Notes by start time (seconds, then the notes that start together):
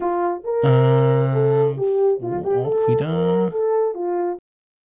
0.00 F4
0.44 A#4
1.32 A4
1.77 G4
2.22 F4
2.43 G4
2.63 A4
3.09 A#4
3.51 A4
3.94 F4